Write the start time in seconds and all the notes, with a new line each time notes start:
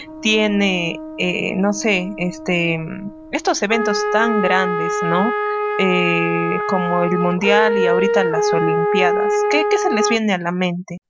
0.00 D#4
3.69 G#4
7.43 A#4
8.33 G#4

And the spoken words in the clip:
tiene, eh, no sé, este, estos eventos tan grandes, ¿no? Eh, como el Mundial y ahorita las Olimpiadas. ¿Qué, ¿Qué se les viene a la mente?